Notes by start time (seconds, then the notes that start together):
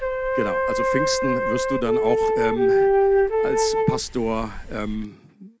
0.00 C5
1.84 A4
2.55 G4
3.29 A4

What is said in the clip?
Genau, also Pfingsten wirst du dann auch ähm, als Pastor, ähm,